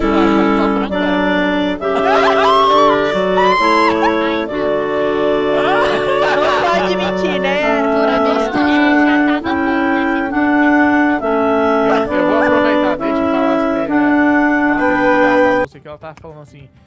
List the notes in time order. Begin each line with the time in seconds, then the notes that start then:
0.00 G3 C#4 E4 A4
0.89 F#3 D4 A4 D5
1.79 C#3 G4 E5
2.67 D3 D5
3.11 F#3 F#4
3.58 A3 E4 C#5
4.47 D3 F#4 D5
6.71 F#3
7.58 A3 C#4 E5
8.50 D4 F#5
9.40 C#4 E4 G5
10.29 D4 F#5
11.20 A3 C#4 E5
12.06 B3 D4 D5
12.97 C#4 E4 E5
13.87 D4 F#5
14.78 B3 B4 G5